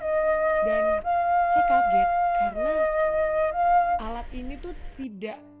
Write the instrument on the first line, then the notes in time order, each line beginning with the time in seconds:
flute
0.00 D#5
1.03 F5
2.52 D#5
3.51 F5